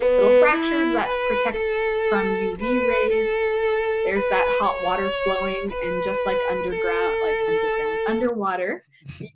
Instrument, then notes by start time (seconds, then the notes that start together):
violin
0.00 B3
0.51 E4
1.03 B4
1.52 A4
2.60 B4
3.09 A4
4.14 B4
4.63 C#5
5.69 B4
6.70 A4